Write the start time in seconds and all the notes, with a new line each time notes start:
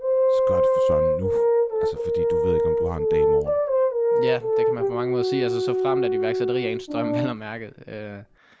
0.00 C5
1.20 A#4
1.70 A4
1.96 A#4
2.96 A4
3.45 D5
3.67 C5
3.91 A#4
4.41 A4
4.78 G4
4.90 F#4
6.88 D4